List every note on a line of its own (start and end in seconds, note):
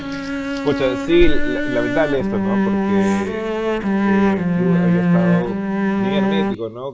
0.00 1.09 C#4
1.09 2.18 D4
2.18 3.26 G3
3.26 3.81 A3
3.83 4.37 G3
4.37 5.45 F3
5.45 6.54 G3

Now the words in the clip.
Pucha, sí, la- lamentable esto, ¿no? Porque eh, el club había estado bien hermético, ¿no?